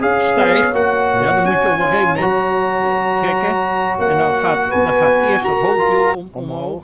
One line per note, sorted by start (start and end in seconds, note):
0.00 0.36 C#4
0.00 0.72 G#4
0.00 4.68 C#5
0.00 0.74 F5
0.36 0.72 B3
0.72 1.44 A#3
0.72 1.79 F#4
0.72 1.45 F#5
1.44 2.16 C#4
1.44 2.16 G#5
1.79 2.16 F4
2.16 3.97 F#3
2.16 5.78 F#4
2.16 3.96 A#5
3.98 4.71 A#3
3.98 4.70 F#5
4.68 5.40 B4
4.68 5.43 G#5
4.74 5.42 B3
5.42 6.14 F#4
5.42 6.15 A#4
5.42 6.15 A#5
5.78 6.15 F4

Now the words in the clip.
stijgt, ja. Ja. dan moet je op een gegeven moment eh, trekken. En dan gaat, dan gaat eerst het hoofdwiel om, omhoog.